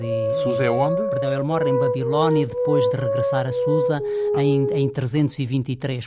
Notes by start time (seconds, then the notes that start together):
0.00 C#5
1.48 B4
1.98 A#4
2.48 B4
2.96 C#5
3.46 B4
3.96 G#4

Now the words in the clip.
e... Susa é onde? Perdão, ele morre em Babilónia depois de regressar a Susa em, em 323.